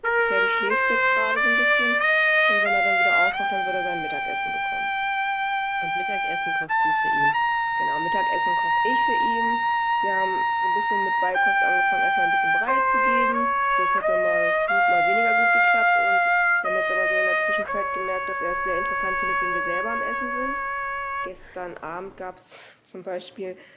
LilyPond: \new Staff \with { instrumentName = "trumpet" } { \time 4/4 \tempo 4 = 90 ais'4 c''4 d''4 dis''4 | f''4 g''2.~ | g''2 a''4 ais''4~ | ais''1~ |
ais''4 g''2 c''4 | cis''4 dis''4 f''2~ | f''4 dis''4. cis''4.~ | cis''1 | }